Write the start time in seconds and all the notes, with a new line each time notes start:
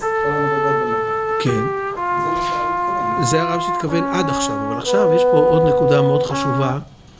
0.01 A4
1.46 G4
1.95 F4
3.88 C#4
4.83 B3
6.30 C#4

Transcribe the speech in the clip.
את כל המדרגות במכה. כן. זה מה שהרב מתכוון. זה הרב שהתכוון עד עכשיו, אבל עכשיו יש פה עוד נקודה מאוד חשובה,